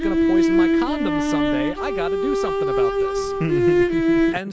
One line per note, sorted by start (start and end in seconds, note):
0.00 0.87 E4
0.87 1.74 D4
1.75 3.48 G4
3.48 3.90 F4
3.90 4.33 E4